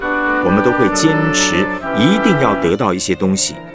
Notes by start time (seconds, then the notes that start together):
0.00 B3 D4 F#4 D5
0.46 G4
0.90 F#3 A4
1.80 E3 C#4 G4 E5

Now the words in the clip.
我们都会坚持一定要得到一些东西，